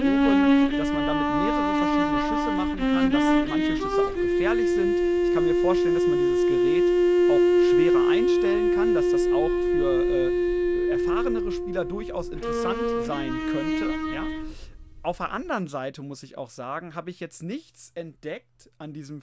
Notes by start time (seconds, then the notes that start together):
0.00 C#4
0.70 D4
2.78 C4
3.11 D4
3.47 D#4
3.79 G4
4.15 F4
12.41 A#3
13.11 D#4